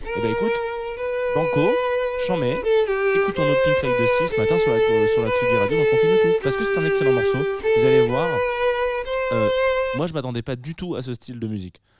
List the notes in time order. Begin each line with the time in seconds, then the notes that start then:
0.05 A#4
0.96 B4
2.63 A4
2.86 G4
3.34 C5
3.82 B4
4.30 A4
5.25 B4
5.69 A4
6.41 G4
7.62 A4
8.08 B4
9.05 C5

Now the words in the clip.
Et ben écoute, Banco, Chamé. Écoutons nos Pink Like the Sea ce matin sur la, euh, sur la Tsugi Radio, donc on finit tout. Parce que c'est un excellent morceau. Vous allez voir, euh, moi je m'attendais pas du tout à ce style de musique.